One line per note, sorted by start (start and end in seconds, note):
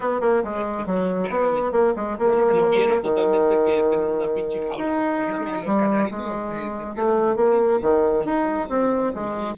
0.00 0.20 B3
0.21 0.42 A#3
0.43 0.86 G#3
0.86 1.29 F#3
1.29 1.72 B3
1.72 1.93 A#3
1.96 2.17 G#3
2.18 3.02 A#3
3.02 4.76 D#3
4.77 5.64 D#4
5.66 6.09 G3
6.10 6.95 G#3
6.95 7.36 A3
7.36 7.79 A#3
7.82 8.24 D#3
8.24 8.68 D#4
8.69 9.12 C4
9.14 9.55 G#3